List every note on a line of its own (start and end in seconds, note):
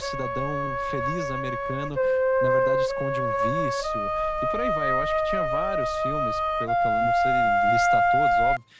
0.00 1.90 C#5
1.95 2.87 C5
2.87 3.82 C#5
3.82 6.67 D#5
6.67 8.57 F5